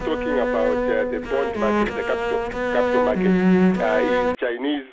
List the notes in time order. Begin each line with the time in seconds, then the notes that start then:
0.00 B3
1.24 A#3
1.55 G#3
1.89 A#3
2.52 B3
3.14 F#3
3.75 B3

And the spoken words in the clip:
talking about uh, the bond market, the capital capital market. Uh, is Chinese,